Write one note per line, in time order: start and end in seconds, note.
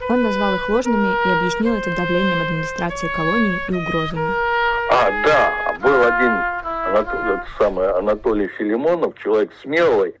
0.00 0.83 B4
0.84 1.64 A#4
1.64 2.89 C5
2.89 3.71 C#5
3.72 4.13 D#5
4.15 4.95 A#4
4.95 5.78 G#4
5.81 6.63 F4
6.63 7.04 E4
7.04 7.46 F4